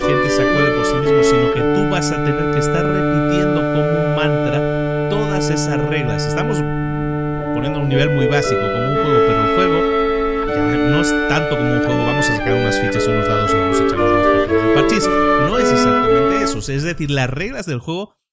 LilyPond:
<<
  \new Staff \with { instrumentName = "oboe" } { \time 4/4 \tempo 4 = 116 d''2 e''4 fis''4~ | fis''1~ | fis''1~ | fis''1~ |
fis''16 e''2.~ e''8.~ | e''16 fis''2~ fis''8. a''4 | g''4 e''2 d''4 | cis''4 d''4 e''2 | }
  \new Staff \with { instrumentName = "clarinet" } { \time 4/4 fis'8 g'8 a'2.~ | a'1~ | a'1~ | a'2.~ a'16 b'8.~ |
b'4~ b'16 a'2~ a'8.~ | a'1 | b'2 a'8 g'8 f'8 g'8 | a'2 b'4 a'4 | }
  \new Staff \with { instrumentName = "viola" } { \time 4/4 d'2 cis'4 d'4~ | d'1~ | d'1~ | d'1~ |
d'4~ d'16 cis'2~ cis'8.~ | cis'16 d'2.~ d'8.~ | d'2 cis'4 d'4 | e'4 d'4 b4 cis'4 | }
  \new Staff \with { instrumentName = "tuba" } { \time 4/4 b4 fis4 a4 d4~ | d1~ | d1~ | d2~ d16 d'8 cis'8 b8 a16~ |
a16 g4 a2~ a8.~ | a16 d'2~ d'8. fis4 | g4 gis4 a4 ais4 | a8 g8 fis4 gis4 a4 | }
>>